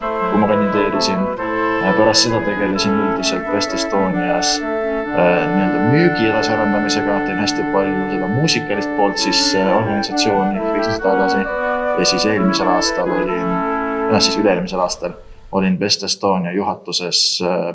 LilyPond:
<<
  \new Staff \with { instrumentName = "flute" } { \time 4/4 \tempo 4 = 131 c''4 b'4 a'8 b'8 c''4 | b'2 a'4 e''4~ | e''4 fis''4 e''4 fis''4~ | fis''1~ |
fis''1 | a''4. g''8 fis''4 e''4 | fis''4 d''2 cis''4 | b'4 a'2. | }
  \new Staff \with { instrumentName = "oboe" } { \time 4/4 e'2. a'4~ | a'4 gis'4 e'4 a'4~ | a'1~ | a'1~ |
a'1~ | a'2.~ a'8 g'8 | fis'2. e'8 a'8~ | a'8 gis'8 e'2. | }
  \new Staff \with { instrumentName = "clarinet" } { \time 4/4 a8 fis8 gis4 a4 e'4~ | e'4. d'8 cis'4. d'8 | e'8 cis'8 d'4. cis'8 d'4~ | d'1~ |
d'1 | e'8 d'8 e'4 d'4 e'4 | cis'4 b2 e'4~ | e'8 d'8 cis'2. | }
  \new Staff \with { instrumentName = "bassoon" } { \time 4/4 a4 e8 d8 c8 b,8 a,4 | e4 e,4 a,4 a8 b8 | cis'8 a8 d'4 a4 d4~ | d1~ |
d2. d'4 | cis'2 d'4 a4 | ais4 b2 cis'8 d'8 | e'8 e8 a2. | }
>>